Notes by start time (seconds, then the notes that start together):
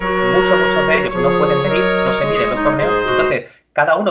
0.00 F#3 F#4 A#4 C#5
1.09 F3 G#4 C#5
1.64 F#3 A#4 D#5
2.21 G#3 G#4
2.52 D#4
2.76 G#2 G#4 C5
3.05 F#4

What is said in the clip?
muchos, muchos de ellos no pueden medir, no se miden los torneos, entonces cada uno